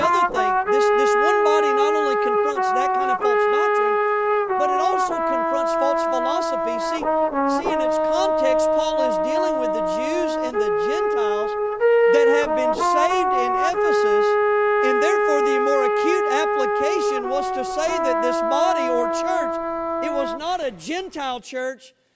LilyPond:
\new Staff \with { instrumentName = "trombone" } { \time 4/4 \tempo 4 = 94 f'8 fis'8 gis'2. | fis'4 gis'2 fis'4 | e'2. dis'8 cis'8 | dis'1~ |
dis'8 gis'2 ais'4 dis'8 | f'8 fis'4 gis'2~ gis'8~ | gis'2. fis'4 | e'1 | }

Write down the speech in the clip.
other thing this, this one body not only confronts that kind of false doctrine, but it also confronts false philosophy. See, see, in its context, Paul is dealing with the Jews and the Gentiles that have been saved in Ephesus, and therefore the more acute application was to say that this body or church, it was not a Gentile church,